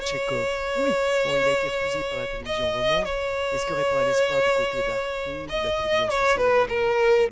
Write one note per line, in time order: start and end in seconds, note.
0.00 2.42 C#5
2.45 3.04 D#5
3.04 5.47 C#5
5.49 6.09 D#5
6.10 6.37 C#5
6.37 6.67 B4
6.68 7.29 A#4